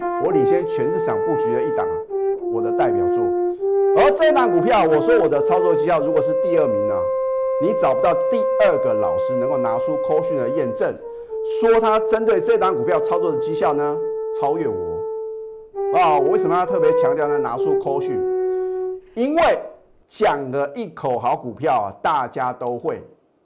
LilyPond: \new Staff \with { instrumentName = "horn" } { \time 4/4 \tempo 4 = 101 f'8 g'8 a'2~ a'8 g'8 | f'2 g'4 f'4 | e'4 a'4 c''2~ | c''1~ |
c''2~ c''8 ais'8 a'4~ | a'1~ | a'2~ a'8 g'8 fis'4 | b'4 a'8 g'8 fis'2 | }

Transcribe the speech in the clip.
我领先全市场布局的一档啊，我的代表作。而这档股票，我说我的操作绩效如果是第二名呢，你找不到第二个老师能够拿出扣讯的验证，说他针对这档股票操作的绩效呢超越我啊！我为什么要特别强调呢？拿出扣讯，因为讲了一口好股票啊，大家都会。